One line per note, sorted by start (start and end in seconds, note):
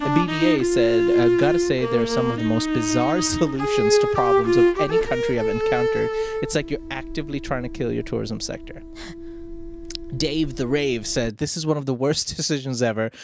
0.00 0.27 D4
0.27 0.57 D#4
0.59 1.78 F4
1.80 2.37 A#3
2.37 3.56 D#4
3.59 4.15 G#4
4.15 4.45 G4
4.45 4.75 F4
4.75 4.90 G4
4.90 5.05 A4
5.07 5.36 A#4
5.37 6.55 A4
6.55 11.28 E4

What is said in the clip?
BDA said, uh, Gotta say, there are some of the most bizarre solutions to problems of any country I've encountered. It's like you're actively trying to kill your tourism sector. Dave the Rave said, This is one of the worst decisions ever.